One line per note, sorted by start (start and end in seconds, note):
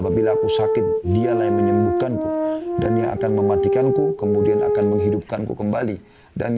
0.00 1.03 A4
1.03 2.08 F4
2.08 2.60 D#4
2.60 3.12 F4
3.15 4.17 G4
4.17 5.22 G#4